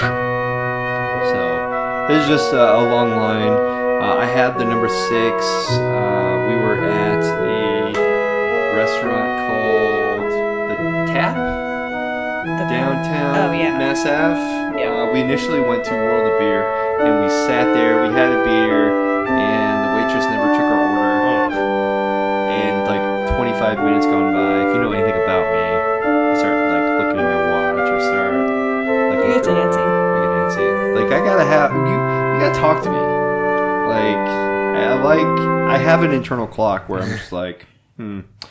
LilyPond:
<<
  \new Staff \with { instrumentName = "trumpet" } { \time 4/4 \tempo 4 = 53 dis''4. e''8 fis''4 dis''4 | cis''4 b'2 e''4 | dis''4 e''4 fis''4 gis''4~ | gis''4 e''2 fis''4 |
g''8 e''8 a''2 g''4~ | g''4 f''4 e''4 f''4 | g''8 f''8 e''4 d''2 | c''4 d''4 b'4 c''4 | }
  \new Staff \with { instrumentName = "horn" } { \time 4/4 b'2 cis''4 b'4 | ais'4 fis'4 gis'8 a'8 b'8 cis''8 | b'1~ | b'4 a'8 b'8 cis''4 d''8 c''8 |
b'4 e''4 d''8 c''8 b'4~ | b'4 a'8 b'8 cis''4 d''4~ | d''4. c''4. b'4 | g'4 a'4 g'2 | }
  \new Staff \with { instrumentName = "trombone" } { \time 4/4 fis'1~ | fis'8 e'8 dis'4 e'4 gis'4 | fis'4 e'4. dis'8 e'4~ | e'2 a'2 |
g'2 fis'4 d'4~ | d'8 e'8 fis'8 g'8 a'2 | g'4. a'16 ais'16 a'4 g'8 f'8 | e'4 d'2 c'4 | }
  \new Staff \with { instrumentName = "tuba" } { \time 4/4 b,4 b4 ais4 b4 | fis4 b,4 e8 fis8 gis8 ais8 | b8 a8 gis8 e8 b4 e4 | e'8 d'8 cis'8 b8 a4 d'8 dis'8 |
e'8 d'8 c'4 d'4 g4~ | g4 d'4 a4 d'4 | b4 c'4 f4 g4 | c4 fis4 g4 e4 | }
>>